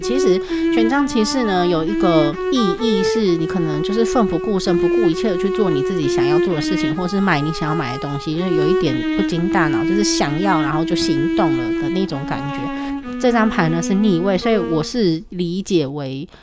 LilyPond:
\new Staff \with { instrumentName = "viola" } { \time 4/4 \tempo 4 = 129 fis'4 e'4 d'2 | e'4 fis'8 g'8 a'4 fis'4~ | fis'2 f'4 fis'4~ | fis'4 f'4 dis'4 gis'4~ |
gis'2 fis'4 dis'4 | e'2 dis'4 e'4~ | e'2 cis'2 | b2. ais4 | }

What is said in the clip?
其实权杖骑士呢，有一个意义是，你可能就是奋不顾身、不顾一切的去做你自己想要做的事情，或是买你想要买的东西，因为有一点不经大脑，就是想要然后就行动了的那种感觉。这张牌呢是逆位，所以我是理解为